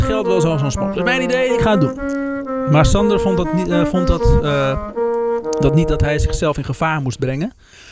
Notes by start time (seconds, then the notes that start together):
0.00 C4
0.23 A#3
0.47 G#3
0.75 G3
0.96 F3
1.47 A#3
1.69 C4
1.95 C#4
2.44 C4
2.96 A#3
3.42 D#4
3.70 D4
3.93 C4
4.18 A#3
4.44 G#3
4.94 A#3
5.41 D#3